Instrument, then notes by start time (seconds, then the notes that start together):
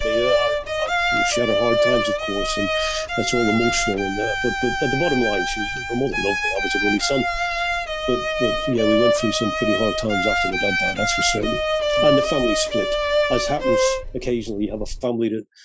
violin
0.00 D5
0.66 D#5
0.88 F5
1.31 D5
2.18 D#5
3.08 F5
3.97 G5
6.12 G#5
6.55 G5
6.99 F5
7.86 D#5
8.77 D5
9.17 D#5
10.09 F5
10.51 G5
10.95 F5
11.42 D#5
11.81 D5
12.24 D#5
12.70 D5
13.60 C5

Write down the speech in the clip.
I mean, I, I, I shared her hard times, of course, and that's all emotional. And uh, but but at the bottom line, she's my mother loved me. I was her only son, but but yeah, we went through some pretty hard times after my dad died. That's for certain. Mm. And the family split, as happens occasionally. You have a family that